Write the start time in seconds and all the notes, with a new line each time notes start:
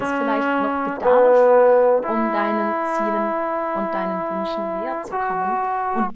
0.00 C#4
1.03 B3
2.02 E4
5.11 F#4